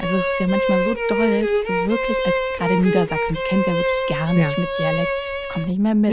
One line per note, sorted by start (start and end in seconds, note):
0.00 0.47 C#5
0.47 0.95 C5
0.95 1.41 A#4
1.41 1.64 G#4
1.64 1.88 A#4
1.88 2.58 C5
2.58 2.82 A#4
2.84 3.07 G#4
3.08 3.32 A#4
3.34 4.26 C5
4.26 5.68 C#5